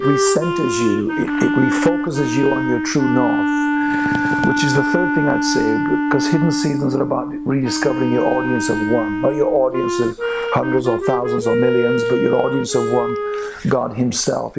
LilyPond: \new Staff \with { instrumentName = "clarinet" } { \time 4/4 \tempo 4 = 142 g'4 f'4. dis'8 d'4~ | d'4 dis'2 d'4~ | d'1~ | d'1~ |
d'2 dis'2~ | dis'2. f'4 | ais'4 dis'8 f'8 g'8 gis'8 ais'4~ | ais'2 gis'2 | }